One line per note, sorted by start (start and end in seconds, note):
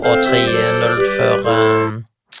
0.00 0.26 A3
0.00 0.49 C4
0.00 0.95 C5
0.00 0.25 F5
0.25 0.50 G3
0.25 0.46 E5
0.46 0.95 F#3
0.46 0.97 A4
0.46 1.41 D5
0.95 1.43 G3
0.95 1.44 G4
0.95 1.45 B4
1.43 1.90 A3
1.43 1.90 E4
1.43 1.90 A4
1.43 1.90 C5